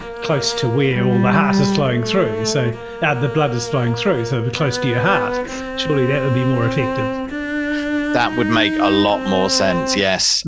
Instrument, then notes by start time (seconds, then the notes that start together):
cello
0.00 A#3
0.94 G3
1.84 A3
2.73 A#3
4.53 B3
5.47 C4
7.29 D4
8.19 D#4
9.09 C4